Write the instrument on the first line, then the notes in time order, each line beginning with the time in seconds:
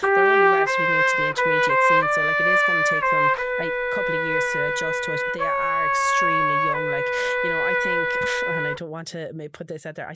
trumpet
0.02 G4
0.66 C5
1.36 B4
1.69 C5
2.02 D5
3.02 C5
3.37 B4
5.38 C#5
6.73 B4